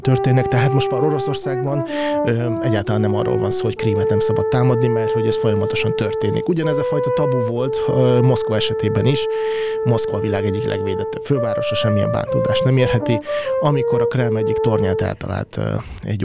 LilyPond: \new Staff \with { instrumentName = "horn" } { \time 4/4 \tempo 4 = 127 g'2. fis'8 e'8 | d'4 e'4 fis'2 | a'1~ | a'2 b'2 |
a'1~ | a'1 | d''2 c''4 b'8 d'8 | d''8 c''8 ais'4 a'2 | }